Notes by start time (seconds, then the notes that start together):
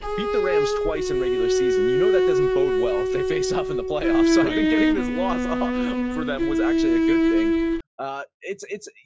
0.02 G#4
0.94 F#4
4.02 E4
4.48 D#4
4.96 B3
6.38 E4